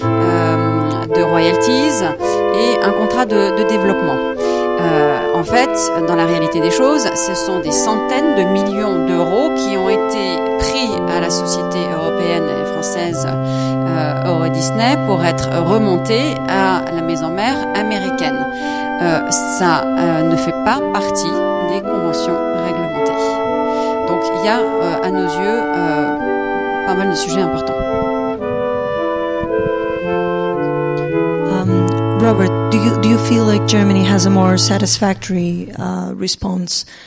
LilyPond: <<
  \new Staff \with { instrumentName = "clarinet" } { \time 4/4 \tempo 4 = 55 a'4 c''4 d''4 c''4 | d''4 e''8 d''8 c''4 d''4 | e''2 d''2 | e''1 |
g''4. f''8 e''4 d''4 | e''2. fis''4 | g''4 e''4 d''4 c''4 | b'4 a'2. | }
  \new Staff \with { instrumentName = "saxophone" } { \time 4/4 e'4 a'4 b'4 a'4 | gis'8 a'8 b'4 a'4 g'4~ | g'4 a'2 g'4~ | g'1~ |
g'2.~ g'8 f'8 | e'4 a'2. | g'4. a'8 b'4. a'8~ | a'8 gis'8 e'2. | }
  \new Staff \with { instrumentName = "saxophone" } { \time 4/4 c'4 e'4 f'4 e'4 | f'4 e'2 d'4 | c'2. b4 | c'1 |
d'8 c'8 d'4 c'4 d'4 | b4 cis'8 d'8 e'8 cis'8 d'4~ | d'4 c'4 b8 e'4 f'8~ | f'8 e'16 d'16 cis'2. | }
  \new Staff \with { instrumentName = "tuba" } { \time 4/4 a,4 a4 gis4 a8 c'8 | b8 a8 gis4 a4 b4 | c'4 a4 f4 g4 | c2. c'4 |
b2 c'4 g4 | gis4 a8 b8 cis'8 a8 d'4 | b4 c'4 gis4 a8 f8 | d8 e8 a,2. | }
>>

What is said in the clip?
de royalties et un contrat de, de développement. En fait, dans la réalité des choses, ce sont des centaines de millions d'euros qui ont été pris à la société européenne et française euh, Euro Disney pour être remonté à la maison mère américaine. Euh, ça euh, ne fait pas partie des conventions réglementées. Donc il y a, euh, à nos yeux, euh, pas mal de sujets importants. Um, Robert, do you do you feel like Germany has a more satisfactory uh, response